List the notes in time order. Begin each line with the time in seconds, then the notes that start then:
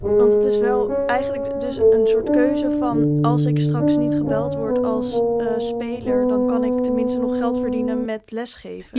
0.03 G#3
0.88 C#4
1.77 A3
2.26 D4
2.91 D3
3.79 D4
4.26 C#4
4.68 B3
5.12 A#3
6.05 B3